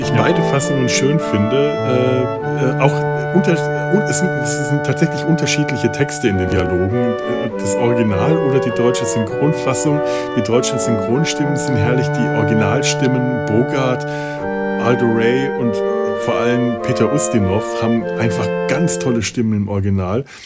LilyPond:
<<
  \new Staff \with { instrumentName = "clarinet" } { \time 4/4 \tempo 4 = 100 d''2 e''2 | fis''1~ | fis''2.~ fis''8 d''8~ | d''8 b'4 cis''2 b'8~ |
b'8 d''4 e''4 fis''4.~ | fis''1 | g''2 d''2 | dis''4 d''4 c''2 | }
  \new Staff \with { instrumentName = "horn" } { \time 4/4 f'8 g'8 a'2.~ | a'1~ | a'2~ a'8 fis'4.~ | fis'8 b'2 ais'4 fis'8~ |
fis'4. a'2~ a'8~ | a'1 | ais'1 | c''4 ais'4 a'2 | }
  \new Staff \with { instrumentName = "horn" } { \time 4/4 a4 d'2 cis'4 | d'1~ | d'2~ d'8 cis'4 b8 | cis'8 d'4 g'4 fis'8 e'8 d'8~ |
d'4. cis'4 d'4.~ | d'1~ | d'2 g'4 f'4~ | f'1 | }
  \new Staff \with { instrumentName = "double bass" } { \time 4/4 d8 e8 f8 g8 a4 a,4 | d1~ | d2~ d8 ais4 b8 | a8 g8 fis8 e4 fis4 b,8~ |
b,8 b4 a8 g8 fis8 e8 d8~ | d1 | g2~ g8 a8 ais4 | a4 ais4 f2 | }
>>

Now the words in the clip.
ich ja. beide Fassungen schön finde. Äh, äh, auch unter, es, sind, es sind tatsächlich unterschiedliche Texte in den Dialogen. Das Original oder die deutsche Synchronfassung. Die deutschen Synchronstimmen sind herrlich. Die Originalstimmen, Bogart Aldo Ray und vor allem Peter Ustinov haben einfach ganz tolle Stimmen im Original.